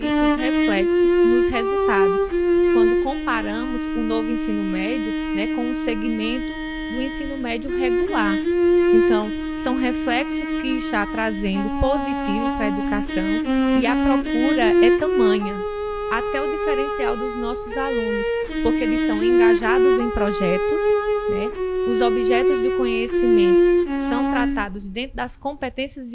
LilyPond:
\new Staff \with { instrumentName = "viola" } { \time 4/4 \tempo 4 = 78 d'8 dis'8 f'4 g'4 f'4 | dis'1~ | dis'2 f'8 dis'8 f'4 | dis'2. cis'4~ |
cis'4 dis'8 c'8 cis'8 dis'8 f'8 fis'8 | gis'2. ais'4 | dis'4 f'8 fis'8 gis'2 | fis'2 f'4 cis'4 | }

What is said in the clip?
isso os reflexos nos resultados. Quando comparamos o novo ensino médio né, com o segmento do ensino médio regular. Então, são reflexos que está trazendo positivo para a educação e a procura é tamanha, até o diferencial dos nossos alunos, porque eles são engajados em projetos, né? Os objetos do conhecimento são tratados dentro das competências